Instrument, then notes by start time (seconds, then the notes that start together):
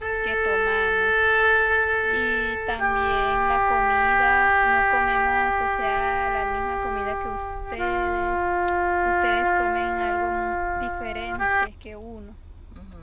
oboe
0.00 A4
2.78 G4
7.77 F4
11.38 G4